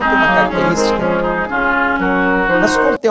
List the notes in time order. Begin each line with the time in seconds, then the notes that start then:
0.00 G#3 C4 D#4 G#4
0.25 F#3 A#3
0.48 F3 G#3 C#4
0.74 D#3 C4
0.97 F3 C#4
1.22 D#4
1.49 C#3 C#4 F4
1.98 F#3 F#4 A#4
2.47 F3 D#4 C5
2.72 D#3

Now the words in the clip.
um tem uma característica, mas quando tem